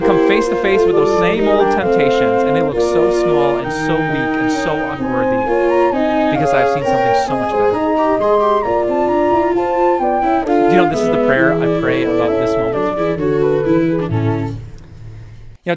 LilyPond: <<
  \new Staff \with { instrumentName = "flute" } { \time 4/4 \tempo 4 = 132 c''2 d''4 dis''8 g''8 | f''2 d''2 | g''2. gis''4~ | gis''8 ais''8 gis''4 f''4 g''4 |
gis''4 ais''4 c'''4 ais''8 a''8 | ais''4 a''4 g''4 f''4 | e''4. d''8 cis''8 d''8 e''4 | d''4 cis''8 b'4. a'4 | }
  \new Staff \with { instrumentName = "horn" } { \time 4/4 g'4 f'4 a'4 ais'4 | c''2 ais'2~ | ais'2. c''4 | cis''4 dis''4 cis''2 |
dis''8 c''8 dis''2 d''4~ | d''4 c''4 d''8 e''8 a'4 | b'4 gis'4 a'2~ | a'8 gis'8 a'4. gis'8 e'4 | }
  \new Staff \with { instrumentName = "viola" } { \time 4/4 e'4 f'2 dis'8 d'8 | c'2 f'2 | dis'1 | f'4 dis'4 gis'4 ais'4 |
gis'4. g'8 gis'8 g'8 f'4~ | f'2~ f'8 e'8 f'4 | b4 e'2. | d'8 e'8 fis'4 e'8. d'16 cis'4 | }
  \new Staff \with { instrumentName = "tuba" } { \time 4/4 ais4. a8 g8 f8 g4 | a2 ais2 | dis4 dis'4 cis'4 c'4 | ais4 c'4 cis'4 c'8 ais8 |
c'8 gis8 dis'4 gis4 ais8 c'8 | d'8 e'8 f'4 b8 cis'8 d'4 | gis4 e4 a8 b8 cis'4 | fis8 e8 d4 e4 a,4 | }
>>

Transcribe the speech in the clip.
come face to face with those same old temptations, and they look so small and so weak and so unworthy because I've seen something so much better. Do you know this is the prayer I pray about this moment? You